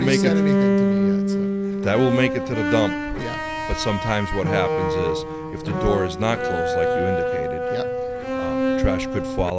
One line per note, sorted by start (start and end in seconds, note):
0.00 1.89 G3
1.90 2.52 C4
2.52 3.15 D4
3.18 4.43 D#4
4.43 5.69 D#3
5.71 6.34 F#3
6.34 8.22 B3
8.22 9.48 C4